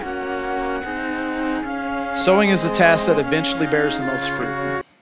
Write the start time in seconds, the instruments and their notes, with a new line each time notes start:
0.00 cello A#3 C#4, flute F#4, clarinet F#5
0.83 cello C4 D#4, flute G#4
1.62 cello C#4, clarinet F5
2.43 cello G#3 C4, clarinet D#5
3.21 cello C#4, clarinet F5
3.63 cello D#4
4.00 cello C#3 F4, flute C#5
4.44 cello F#4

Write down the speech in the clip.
Sowing is the task that eventually bears the most fruit.